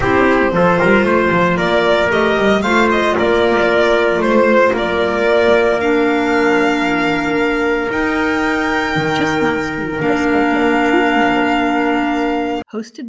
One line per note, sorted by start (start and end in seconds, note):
0.00 0.52 C4
0.00 0.51 E4
0.00 0.53 G4
0.00 1.57 C5
0.51 0.79 F3
0.51 2.09 F4
0.51 0.78 A4
0.78 1.03 G3
0.78 1.05 A#4
1.03 1.30 A3
1.03 1.57 C5
1.31 1.57 F3
1.57 2.09 A#3
1.57 2.62 A#4
1.57 2.09 D5
2.09 2.36 A3
2.09 2.61 G4
2.09 2.61 D#5
2.37 2.63 G3
2.61 3.16 A3
2.61 5.80 F4
2.61 3.16 C5
2.61 2.88 F5
2.91 3.17 D#5
3.16 4.18 A#3
3.16 4.21 A#4
3.16 4.22 D5
4.18 4.70 A3
4.18 4.73 C5
4.18 4.75 C5
4.72 7.88 A#3
4.72 12.62 A#4
4.72 5.80 D5
5.80 7.89 D4
5.80 7.90 F5
7.89 9.99 D#4
7.89 8.96 D#4
7.89 10.01 G5
8.96 10.00 D#3
9.99 12.62 A#3
9.99 12.62 D4
9.99 12.62 F5